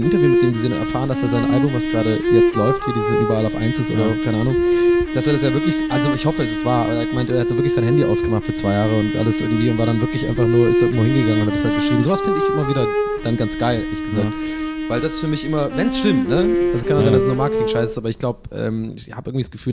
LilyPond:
\new Staff \with { instrumentName = "viola" } { \time 4/4 \tempo 4 = 107 f'4 dis'4 cis'4 dis'4 | f'8 g'8 gis'4 dis'2 | f'4 dis'4. d'8 dis'4~ | dis'4 f'2 dis'4~ |
dis'2~ dis'8 f'4 dis'8~ | dis'8 d'4 g'4 gis'4 dis'8~ | dis'1 | c'4 f4 g4 a4 | }